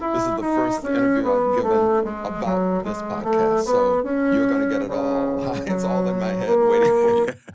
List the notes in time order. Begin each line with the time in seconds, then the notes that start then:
0.00 E4
0.40 D#4
0.83 C#4
1.22 B3
1.62 A3
2.03 G#3
2.44 F#3
2.83 G#3
3.23 A3
3.64 B3
4.03 C#4
4.87 C#3
5.67 F#3
6.46 A#3